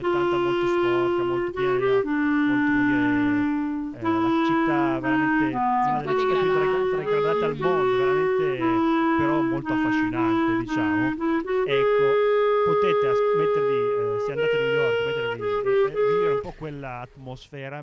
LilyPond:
\new Staff \with { instrumentName = "clarinet" } { \time 4/4 \tempo 4 = 117 f'2. fis'8 g'8 | d'2.~ d'8. e'16~ | e'4.~ e'16 dis'4 b4 fis'16~ | fis'4.~ fis'16 gis'4 fis'4~ fis'16~ |
fis'8. e'2 dis'4 e'16~ | e'8. dis'4 e'8 fis'8 gis'4~ gis'16~ | gis'1 | ais'2 gis'8 g'8 gis'4 | }